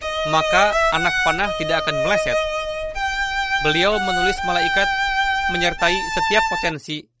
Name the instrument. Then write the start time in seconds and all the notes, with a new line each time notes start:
violin
0.01 D#5
0.72 E5
0.92 F#5
1.43 D#5
2.94 G5
3.91 F#5
4.37 G5
5.78 A5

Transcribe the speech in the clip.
maka anak panah tidak akan meleset. Beliau menulis malaikat menyertai setiap potensi